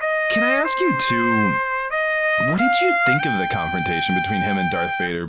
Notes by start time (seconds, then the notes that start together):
0.00 D#5
0.64 C5
1.90 D#5
2.58 F5
3.19 G5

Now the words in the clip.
Can I ask you too? What did you think of the confrontation between him and Darth Vader?